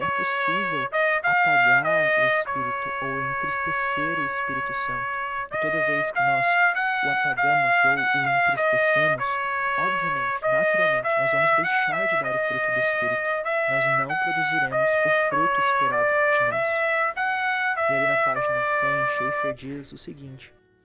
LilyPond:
\new Staff \with { instrumentName = "trumpet" } { \time 4/4 \tempo 4 = 98 cis''4. dis''8 f''4 dis''4 | cis''1~ | cis''4 dis''4 f''4 fis''4 | f''4 fis''8 f''8 dis''4 cis''4~ |
cis''4 dis''4 e''4 fis''8 e''8 | dis''2 e''4 fis''4 | dis''4 cis''4 d''4 e''4 | fis''4 e''4 d''2 | }